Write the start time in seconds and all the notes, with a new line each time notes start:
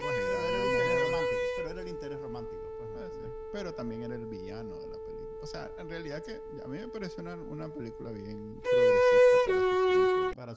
0.00 B4
1.66 A4
8.65 B4
9.47 F#4